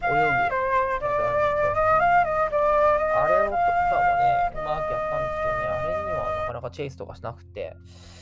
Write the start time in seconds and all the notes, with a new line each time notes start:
0.01 F5
0.50 C5
1.00 D5
1.75 D#5
1.99 F5
2.24 D#5
2.51 D5
2.97 D#5
3.50 F5
4.54 D#5